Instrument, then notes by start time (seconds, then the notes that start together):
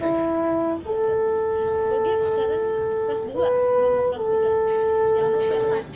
horn
0.00 E4
0.85 A4
3.33 B4
4.16 A4